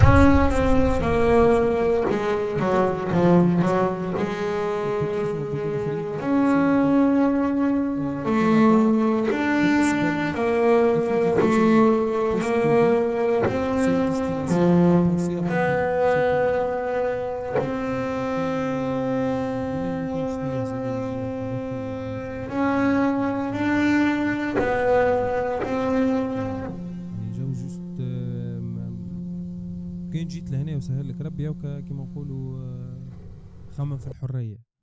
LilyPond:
\new Staff \with { instrumentName = "double bass" } { \time 4/4 \tempo 4 = 58 cis'8 c'8 ais4 gis8 fis8 f8 fis8 | gis2 cis'2 | a4 d'4 ais4 a4 | ais4 c'4 f4 b4~ |
b4 c'2.~ | c'4.~ c'16 cis'4 d'4 b16~ | b8. c'4 f2~ f16~ | f1 | }